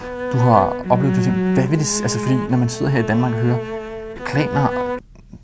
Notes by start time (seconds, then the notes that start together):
0.00 B3
0.84 F#3
1.67 G#3
2.49 A3
4.19 B3